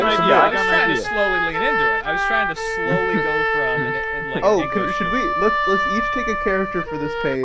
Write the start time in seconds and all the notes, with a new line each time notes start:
0.00 E4
0.50 A4
1.03 G#4
1.53 A4
2.04 G4
2.56 A4
4.58 D5
6.86 A#4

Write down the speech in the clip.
an idea. Yeah, I I was an trying to slowly lean into it. I was trying to slowly go from an, an- like. Oh, an can, should we let's let's each take a character for this page.